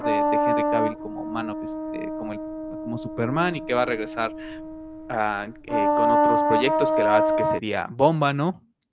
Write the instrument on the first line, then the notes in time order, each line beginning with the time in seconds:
trombone
0.00 D4
0.92 D#4
5.69 D4
6.64 D#4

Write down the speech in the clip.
De, de, Henry Cavill como Man of, como el como Superman y que va a regresar eh, con otros proyectos que la verdad es que sería bomba, ¿no?